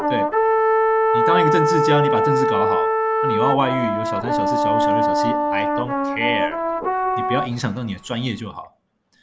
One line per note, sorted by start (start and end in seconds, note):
0.00 0.31 D4
0.31 3.58 A4
3.58 4.23 E4
4.27 5.86 D4
5.86 6.18 C#4
6.18 6.50 D4
6.50 6.83 E4
6.84 7.49 F#4